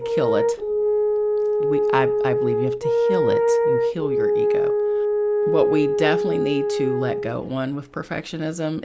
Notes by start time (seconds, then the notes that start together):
0.00 A#4
0.57 G#4
2.81 A#4
3.97 G#4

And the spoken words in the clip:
kill it. We, I, I believe you have to heal it. You heal your ego what we definitely need to let go one with perfectionism